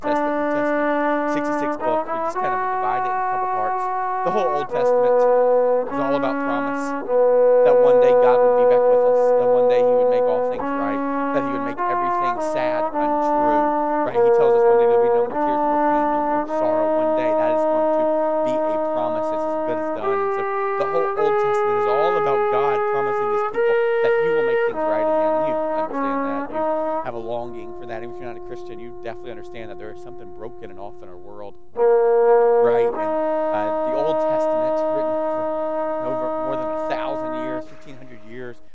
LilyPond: \new Staff \with { instrumentName = "trombone" } { \time 4/4 \tempo 4 = 51 d'4. dis'16 e'16 fis'2 | b4 cis'4 b2~ | b4 cis'4 f'8 dis'8 d'4 | ais4 d'4 dis'2~ |
dis'4 g'4 gis'2 | ais'4 dis'4 cis'8 dis'8 f'4~ | f'2. ais4 | dis'1 | }